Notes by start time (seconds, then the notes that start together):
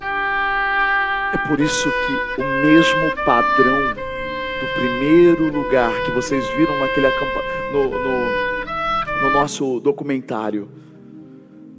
0.00 G4
1.59 B4
2.39 C5
3.15 D5
3.96 C5
5.52 B4
6.29 C5
7.91 B4
8.66 E5
9.06 D5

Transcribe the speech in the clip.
É por isso que o mesmo padrão do primeiro lugar que vocês viram naquele no, no, no nosso documentário,